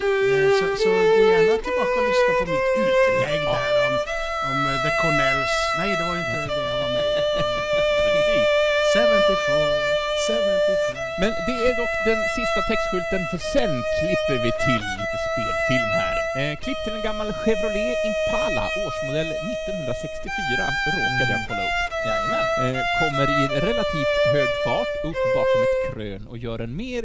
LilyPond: \new Staff \with { instrumentName = "violin" } { \time 4/4 \tempo 4 = 74 g'4 a'4 b'4 c''4 | d''4 e''2. | d''1~ | d''4. e''2~ e''8~ |
e''8 dis''4. e''16 fis''16 e''4.~ | e''8 dis''2.~ dis''8~ | dis''4 g''4. f''8 e''4 | f''8 e''8 d''2 c''4 | }